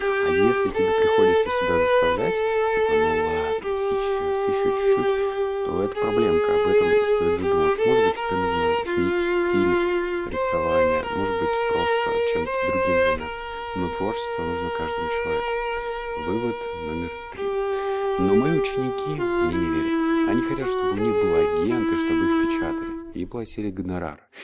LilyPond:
\new Staff \with { instrumentName = "violin" } { \time 4/4 \tempo 4 = 83 g'4 a'4 b'4 a'4~ | a'4 g'2.~ | g'16 gis'2 g'8 a'8 ais'8.~ | ais'16 f'2 c''4 ais'8.~ |
ais'4~ ais'16 c''4 ais'4.~ ais'16~ | ais'1 | g'2~ g'8 f'8 e'4~ | e'8 fis'8 gis'4 e'2 | }